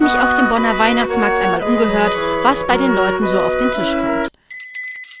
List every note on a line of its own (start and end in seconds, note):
0.00 0.53 B2
0.00 0.53 B3
0.00 0.54 F#4
0.00 1.07 D#5
0.53 1.07 B3
0.53 1.60 F#4
0.53 1.07 B4
1.07 1.59 A#3
1.07 1.59 C#5
1.07 1.59 F#5
1.59 1.86 G#3
1.59 2.66 G#4
1.59 2.66 B4
1.59 2.13 D#5
1.86 2.13 F#3
2.13 2.68 E3
2.13 3.20 C#5
2.66 3.19 F#3
2.66 3.73 F#4
2.66 3.20 A#4
3.19 3.73 B3
3.19 4.02 B4
3.19 3.73 D#5
3.73 4.28 C#4
3.73 4.28 E4
3.73 4.26 E5
4.04 4.28 A#4